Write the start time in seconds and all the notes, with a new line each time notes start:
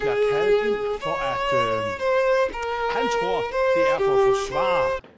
0.00 G#4
1.00 C#5
1.99 C5
2.52 A#4
3.51 C5
3.98 G4
4.50 C5